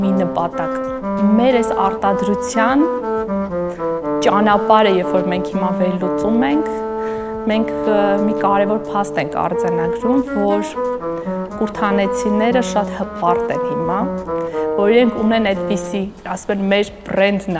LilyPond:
\new Staff \with { instrumentName = "bassoon" } { \time 4/4 \tempo 4 = 120 c4 c'4 g4 a4 | b4 c'8 b8 a8 g8 f8 e8 | d4 a4 d4 g4 | d4 a2 d4~ |
d2. ais4 | b8 cis'8 dis'8 b8 e8 fis8 gis8 e16 ais16 | b4 fis4 gis8 ais8 b4 | fis8 e8 dis4 gis4 f4 | }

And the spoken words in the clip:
մի նպատակ։ Մեր այս արտադրության ճանապարհը, երբ որ մենք հիմա վերլուծում ենք, մենք մի կարևոր փաստ ենք արձանագրում, որ կուրթանեցիները շատ հպարտ են հիմա, որ իրենք ունեն այդպիսի, ասում են մեր բրենդն